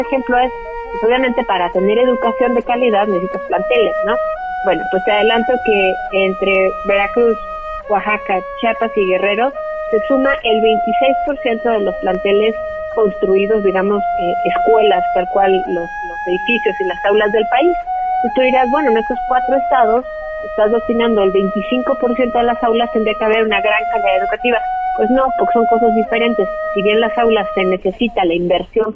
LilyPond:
\new Staff \with { instrumentName = "flute" } { \time 4/4 \tempo 4 = 69 ais'2 c''4 cis''4 | dis''4 fis''2 dis''4~ | dis''4 cis''2 dis''4 | f''4 dis''2. |
f''4. fis''8 gis''2 | f''8 fis''8 gis''4 fis''8 f''8 dis''4~ | dis''2. f''4 | fis''4 f''4 dis''2 | }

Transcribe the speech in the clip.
ejemplo es Pues obviamente para tener educación de calidad necesitas planteles, ¿no? Bueno, pues te adelanto que entre Veracruz, Oaxaca, Chiapas y Guerrero se suma el 26% de los planteles construidos, digamos, eh, escuelas, tal cual los, los edificios y las aulas del país. Entonces tú dirás, bueno, en estos cuatro estados estás destinando el 25% de las aulas, tendría que haber una gran calidad educativa. Pues no, porque son cosas diferentes. Si bien las aulas se necesita la inversión